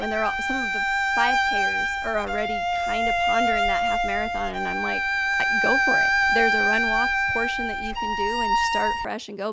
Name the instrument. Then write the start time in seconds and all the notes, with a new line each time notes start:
violin
0.00 G5
2.26 F5
4.52 G5
7.95 A#5